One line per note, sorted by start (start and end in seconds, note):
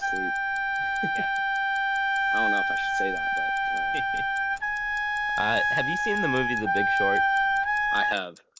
0.00 4.58 G5
4.60 6.63 G#5
6.64 7.64 G5
7.64 8.13 G#5